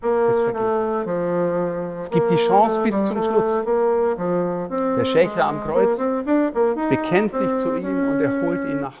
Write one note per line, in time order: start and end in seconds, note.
0.02 0.53 A#3
0.53 1.05 A3
1.05 2.09 F3
2.10 2.62 A#3
2.62 2.88 A3
2.91 3.13 G3
3.13 3.64 A3
3.64 4.16 A#3
4.17 4.69 F3
4.69 5.21 C4
5.21 5.73 G#3
5.73 5.97 A#3
5.97 6.23 C4
6.25 6.51 D4
6.54 6.75 A#3
6.75 7.27 D#4
7.31 7.81 C4
7.81 8.86 C#4